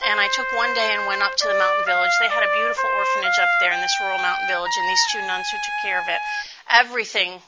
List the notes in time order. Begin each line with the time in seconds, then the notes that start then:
0.01 C5
1.40 D5
1.86 F5
2.29 D5
2.77 C5
3.23 F5
3.69 G5
4.64 A#5
5.07 G#5